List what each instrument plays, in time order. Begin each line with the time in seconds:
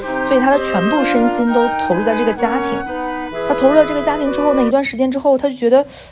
0.00 bassoon C3, clarinet D#4, oboe G4, flute C5
0.49 bassoon C4, clarinet G4, oboe C5, flute D#5
0.96 bassoon D4, clarinet F4, flute F5
1.18 oboe A#4
1.44 clarinet D#4, bassoon D#4, flute G5
1.89 bassoon G#3, oboe B4, flute G#5
2.34 bassoon A#3, clarinet C#4, oboe C#5, flute F#5
2.85 bassoon B3, clarinet D#4, oboe B4
3.30 bassoon E3, clarinet G#4, flute E5
4.24 bassoon B3, clarinet F#4, flute D5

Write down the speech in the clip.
所以她的全部身心都投入在这个家庭。她投入了这个家庭之后呢，一段时间之后，她就觉得。